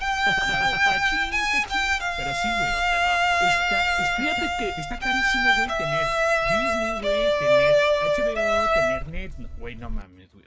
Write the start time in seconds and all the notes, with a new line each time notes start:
0.00 G5
1.31 G#5
1.69 G5
2.00 F5
5.00 G5
5.68 E5
7.02 D5
8.35 E5